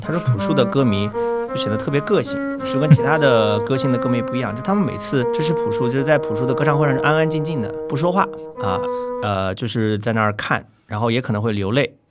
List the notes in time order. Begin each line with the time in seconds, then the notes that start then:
0.03 G#3
0.36 G3
0.75 G#3
1.12 A#3
1.47 C4
1.86 G#3
2.24 C#4
2.58 C4
2.95 A#3
3.71 C4
4.46 G#3
5.19 A#3
5.95 D#3
8.54 B3